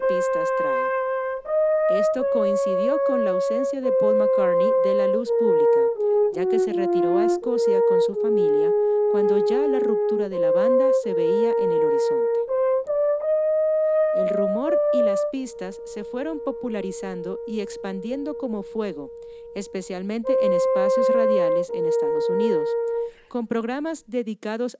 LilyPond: \new Staff \with { instrumentName = "horn" } { \time 4/4 \tempo 4 = 83 c''2 dis''4 cis''4~ | cis''4~ cis''16 c''2 ais'8.~ | ais'16 gis'8 fis'8 f'4 ais'4 gis'8.~ | gis'2~ gis'16 c''4 ais'8.~ |
ais'4~ ais'16 c''8 d''8 dis''4.~ dis''16~ | dis''16 d''4 ais'2~ ais'8.~ | ais'1 | c''2 ais'2 | }